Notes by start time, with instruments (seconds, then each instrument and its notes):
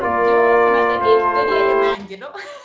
0.00 tuba A#3, trombone F4, horn A#4, trumpet D5
1.00 tuba A3, horn A4, trumpet C5
1.47 trombone E4, horn G4